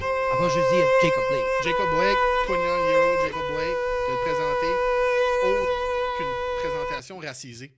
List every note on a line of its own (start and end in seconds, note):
0.00 1.64 C5
1.65 2.47 B4
2.47 3.29 C5
3.32 6.99 B4